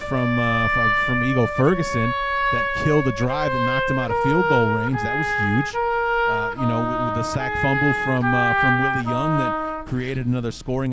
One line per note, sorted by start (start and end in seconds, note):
0.00 1.64 D5
1.66 3.27 C#5
3.27 4.08 C5
4.08 4.90 A#4
4.92 5.73 G#4
5.73 6.55 A#4
6.56 7.38 D#4
7.38 8.20 G#4
8.21 9.03 G4
9.04 9.86 D#4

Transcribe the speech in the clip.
from, uh, from from Ego Ferguson that killed a drive that knocked him out of field goal range. That was huge. Uh, you know, with the sack fumble from uh, from Willie Young that created another scoring